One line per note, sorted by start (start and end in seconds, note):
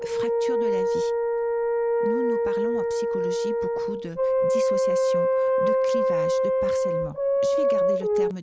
0.00 4.15 A#4
4.15 7.12 C5
7.14 8.00 C#5
8.00 8.30 G#4